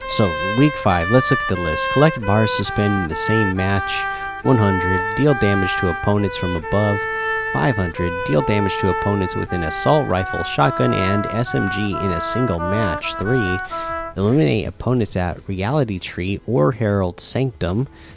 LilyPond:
\new Staff \with { instrumentName = "oboe" } { \time 4/4 \tempo 4 = 136 c''2 d''4. c''8~ | c''4 b'4 g'4 a'4 | g'2 a'2 | g'2 b'4 a'4~ |
a'2 b'4 a'4~ | a'4. g'4. fis'4 | e'2 fis'4 e'4~ | e'8 d'4 e'8 fis'4 e'4 | }